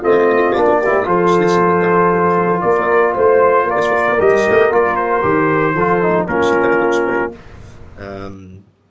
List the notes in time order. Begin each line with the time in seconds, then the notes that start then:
0.00 A3 C4 F4 D#5
0.53 A#3 D4 D5
0.79 E4 G4
1.04 F3 F4 A4 C5
2.60 A#3 A#4 D5
3.14 A3 C5
3.63 A#3 A#4
3.70 D5
4.19 G3 G4 D#5
4.49 A3
4.70 A#3 F4 D5
4.96 C5
5.22 D#3 G4
5.74 F3 F4 A4
6.02 D#4
6.27 A#3 C#4 F4 A#4